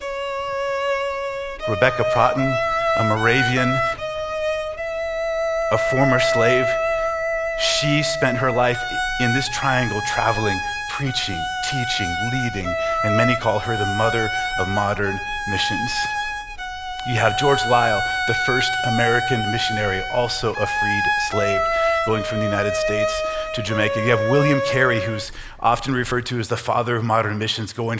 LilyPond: \new Staff \with { instrumentName = "violin" } { \time 4/4 \tempo 4 = 76 cis''2 dis''4 e''4 | fis''8 e''8 dis''4 e''2~ | e''2. fis''4 | gis''2 fis''2 |
e''4 fis''2 gis''4~ | gis''4 fis''2.~ | fis''2 gis''4 e''4 | dis''2 cis''2 | }